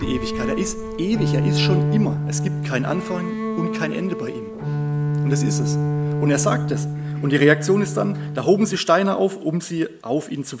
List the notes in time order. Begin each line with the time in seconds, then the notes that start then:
0.01 A3
1.14 D3
2.87 A3
4.61 D3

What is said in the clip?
die Ewigkeit. Er ist ewig, er ist schon immer. Es gibt keinen Anfang und kein Ende bei ihm. Und das ist es. Und er sagt es. Und die Reaktion ist dann, da hoben sie Steine auf, um sie auf ihn zu